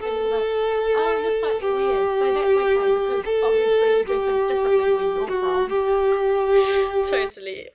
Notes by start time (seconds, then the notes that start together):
0.00 A4
1.61 G4
3.25 A4
4.06 G4
5.29 F#4
5.69 G4